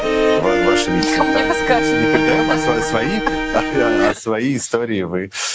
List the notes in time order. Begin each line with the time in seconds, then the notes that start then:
0.00 C4 D#4 A4 D#5
0.42 D4 F4 A#4 F5
0.85 D#4 G5
1.68 D#3
3.33 D#4
3.72 D4 F4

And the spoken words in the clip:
ваши личные Мне данные расскажут. не передаем, а сво- свои, а, а свои истории вы